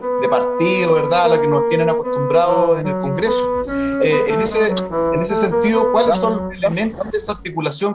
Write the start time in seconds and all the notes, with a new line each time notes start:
0.00 B3
1.21 A#3
2.02 B3
2.45 E3
2.83 F#3
3.24 B3
3.65 C#4
4.10 B3
4.27 A3
4.49 G#3
4.68 F#3
4.89 E3
5.28 A3
5.50 A#3
5.72 B3
6.12 F#3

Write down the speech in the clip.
de partido, ¿verdad?, a la que nos tienen acostumbrados en el Congreso. Eh, en, ese, en ese sentido, ¿cuáles son los elementos de esa articulación?